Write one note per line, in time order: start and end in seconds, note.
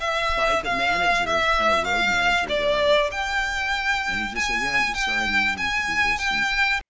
0.00 0.62 E5
0.64 1.26 F5
1.26 1.84 E5
1.84 2.46 F5
2.48 3.10 D5
3.11 4.34 G5
4.34 4.94 G#5
4.94 5.56 G5
5.57 6.18 G#5
6.18 6.80 G5